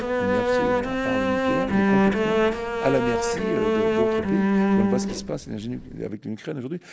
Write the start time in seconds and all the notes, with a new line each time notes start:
0.00 B3
0.84 C4
1.70 G3
2.13 A3
2.52 A#3
3.38 A3
4.23 G3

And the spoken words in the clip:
On est à part le nucléaire, on est complètement à la merci euh, d'autres pays. On voit ce qui se passe avec l'Ukraine aujourd'hui.